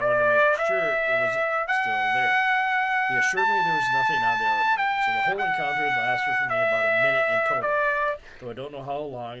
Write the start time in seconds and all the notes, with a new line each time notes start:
0.00 D5
0.57 E5
1.67 F#5
3.36 A5
4.77 G5
5.38 F#5
6.49 E5
7.62 D5